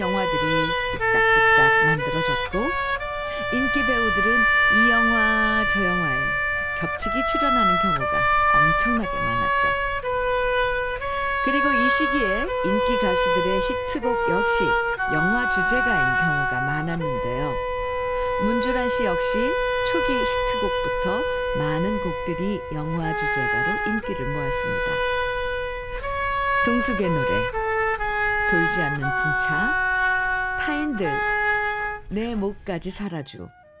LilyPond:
\new Staff \with { instrumentName = "oboe" } { \time 4/4 \tempo 4 = 60 b'4 a'4 b'8 cis''8 d''4~ | d''2. e''4 | d''4 cis''4 b'4 cis''4~ | cis''8 b'4. ais'4 fis'4~ |
fis'4 b'2.~ | b'2. gis'4 | b'2 cis''4 b'8 a'8 | gis'4 fis'2 gis'4 | }